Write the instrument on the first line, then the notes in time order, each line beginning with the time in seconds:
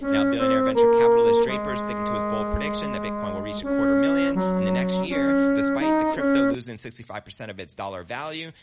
bassoon
0.00 C#4
0.38 C4
0.74 A#3
1.47 G#3
3.62 C#4
4.34 F#3
5.09 C#4
5.80 D#4
6.17 C#4